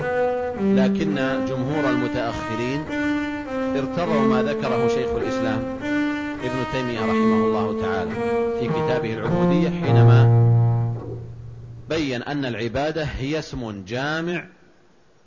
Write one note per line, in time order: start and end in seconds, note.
0.00 0.56 B3
0.56 1.12 G3
1.12 1.71 C4
1.71 2.28 D4
2.28 2.86 D#4
2.88 3.46 D4
3.46 4.04 C4
4.05 4.63 A3
4.63 5.21 A#3
5.22 5.80 C4
5.80 6.38 D4
6.40 6.95 D#4
6.95 8.12 A3
8.13 8.68 A#3
8.68 9.26 D#3
9.29 9.85 F3
9.85 11.01 A#2